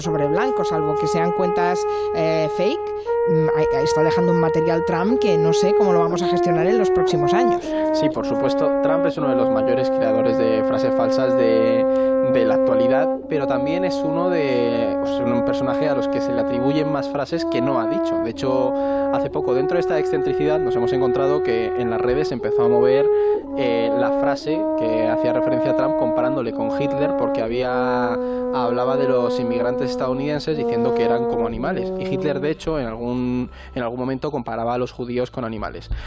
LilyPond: \new Staff \with { instrumentName = "horn" } { \time 4/4 \tempo 4 = 59 gis'2. ais'4~ | ais'4 gis'4 f'8 fis'8 f'8 dis'8 | cis'4 c'2.~ | c'4 cis'2.~ |
cis'4 e'4 cis'4 fis'4~ | fis'2 gis'4 cis'4 | dis'2 cis'4 b4~ | b2 ais4 fis4 | }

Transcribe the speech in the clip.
sobre blanco, salvo que sean cuentas eh, fake está dejando un material Trump que no sé cómo lo vamos a gestionar en los próximos años. Sí, por supuesto. Trump es uno de los mayores creadores de frases falsas de, de la actualidad, pero también es uno de un personaje a los que se le atribuyen más frases que no ha dicho. De hecho, hace poco, dentro de esta excentricidad, nos hemos encontrado que en las redes empezó a mover eh, la frase que hacía referencia a Trump comparándole con Hitler porque había hablaba de los inmigrantes estadounidenses diciendo que eran como animales y Hitler de hecho en algún en algún momento comparaba a los judíos con animales.